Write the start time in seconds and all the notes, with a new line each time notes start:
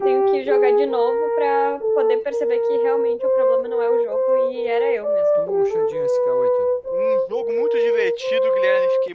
0.00 G4
0.45 G#4
0.87 A#4
1.80 A4
2.30 A#4
3.19 C5
3.63 A#4
4.08 C5
4.54 A#4
5.02 D5
5.47 G4
5.69 A4
5.91 B4
6.83 C5
7.30 A#4
8.19 C5